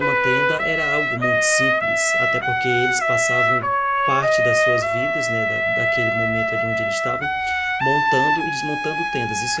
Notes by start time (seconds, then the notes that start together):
0.00 B4
0.58 E5
1.20 D#5
1.80 E5
2.41 F#5
3.00 E5
3.62 C#5
4.21 D#5
4.81 E5
7.21 F#5
7.80 A5
8.39 G#5